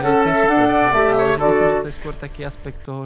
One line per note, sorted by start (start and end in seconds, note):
0.00 0.47 C#4
0.00 0.68 A4
0.00 0.93 A4
0.00 0.23 F#5
0.26 0.47 E5
0.47 0.92 D4
0.47 0.93 F#5
0.68 1.14 D5
0.92 1.37 A3
0.92 1.38 G4
0.92 1.38 E5
1.18 1.37 C#5
1.37 1.84 D3
1.37 1.84 F#4
1.37 1.83 A4
1.37 1.85 D5